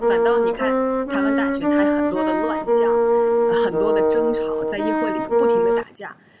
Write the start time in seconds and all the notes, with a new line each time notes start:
0.00 A#3
0.58 C4
1.06 C#4
1.61 D4
2.14 D#4
2.66 A#3
3.70 D#3
4.77 D#4
5.29 A#3